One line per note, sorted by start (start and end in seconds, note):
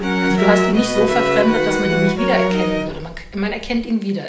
0.00 0.72 F#3
0.00 0.36 C#4
0.00 0.73 A#4
0.00 0.37 F#5
0.37 2.50 F#4
0.37 0.73 E5
0.72 1.08 B2
0.72 2.15 B4
0.72 1.07 D#5
1.07 1.45 C#3
1.07 1.43 E5
1.47 1.84 D#3
1.47 2.17 F#5
1.84 2.15 E3
2.15 2.87 F#3
2.15 2.88 A#4
2.15 2.53 C#5
2.50 2.86 D#4
2.50 2.91 D#5